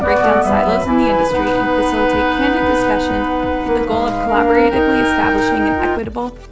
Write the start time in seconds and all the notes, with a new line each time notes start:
0.00 B3 F#4 D5
0.21 A3
0.42 G3 B4 E5
0.65 F#3
0.84 E3 E4 G#5
1.29 B3 D#4 F#5
3.66 A#3
3.86 G#3 F5
4.27 A#3 D4 A#4
4.70 D#3 D#4 G5
5.57 D#4
5.76 F4